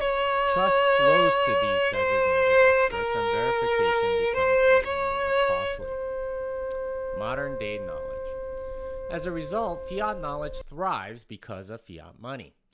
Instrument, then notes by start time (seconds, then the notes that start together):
violin
0.00 C#5
1.93 C5
2.90 A#4
4.34 C5
4.84 C#5
5.78 C5